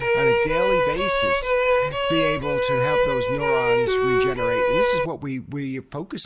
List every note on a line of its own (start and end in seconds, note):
0.00 0.47 A#4
0.47 0.96 B4
0.97 1.42 C#5
1.42 1.90 B4
1.91 2.40 C#5
2.41 3.38 B4
3.38 3.87 A#4
3.87 4.35 F#4
4.36 5.06 B4